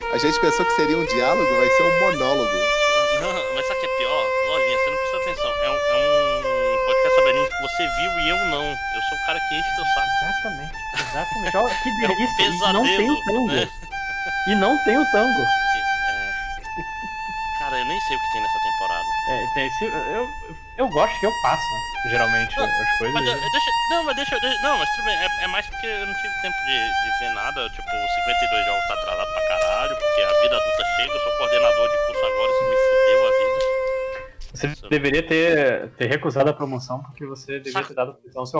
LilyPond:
\new Staff \with { instrumentName = "violin" } { \time 4/4 \tempo 4 = 56 ais'4 c''4 d''4 c''4~ | c''4 d''4 c''4 f''4 | g''2 a''2~ | a''4 g''2~ g''8 a''8~ |
a''2.~ a''8 ais''8~ | ais''8 g''8 gis''8 ais''4 gis''4. | g''2 f''4 dis''4 | d''8 dis''16 f''16 d''4 c''2 | }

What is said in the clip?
A gente pensou que seria um diálogo, vai ser um monólogo. não, mas sabe o que é pior? Lojinha, você não prestou atenção. É um, é um podcast sobre animes que você viu e eu não. Eu sou o cara que enche teu saco. Exatamente, exatamente. Olha que delícia. e não pesadelo, tem o tango. né? E não tem o tango. Que, é... Cara, eu nem sei o que tem nessa temporada. É, tem esse- eu, eu gosto que eu passo, geralmente, Ah, as coisas. Mas eu- deixa, não, mas deixa, deixa- Não, mas tudo bem. É, é mais porque eu não tive tempo de, de ver nada. Tipo, os 52 jogos tá atrasado pra caralho, porque a vida adulta chega. Eu sou coordenador de curso agora, isso me fudeu a vida. Você deveria ter, ter recusado a promoção porque você deveria ter dado atenção ao seu